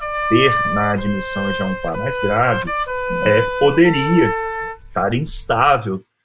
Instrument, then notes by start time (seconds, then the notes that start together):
oboe
0.00 D5
0.96 C5
1.93 B4
2.41 C5
2.66 D5
2.86 B4
3.83 A4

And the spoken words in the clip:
ter na admissão já um quadro mais grave, é, poderia estar instável.